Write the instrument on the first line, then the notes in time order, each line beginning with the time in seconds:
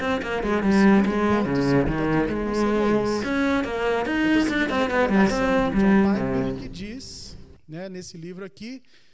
cello
0.00 C4
0.22 A#3
0.43 G#3
0.62 G3
1.05 G#3
1.44 C#3
1.87 D#3
2.28 G#3
3.23 C#4
3.64 A#3
4.05 D#4
4.48 D4
4.69 C4
4.90 B3
5.09 G3
5.30 C4
5.73 G3
6.14 C3